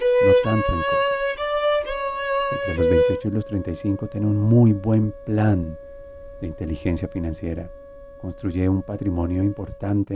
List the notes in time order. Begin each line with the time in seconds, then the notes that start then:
0.00 B4
0.44 C#5
1.37 D5
1.85 C#5
2.77 B4
3.21 C#5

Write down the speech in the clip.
no tanto en cosas. Entre los 28 y los 35 ten un muy buen plan de inteligencia financiera. Construye un patrimonio importante